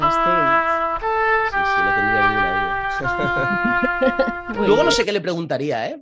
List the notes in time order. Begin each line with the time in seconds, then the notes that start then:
0.00 E4
1.01 A4
1.51 G4
3.02 F4
4.55 A#4